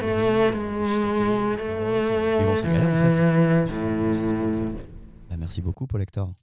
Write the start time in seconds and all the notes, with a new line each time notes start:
0.00 A3
0.53 G#3
1.57 A3
2.63 E3
3.68 A2